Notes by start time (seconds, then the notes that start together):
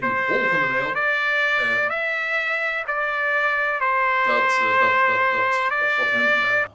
0.02 C5
0.94 D5
1.89 E5
2.87 D5
3.80 C5
5.70 D5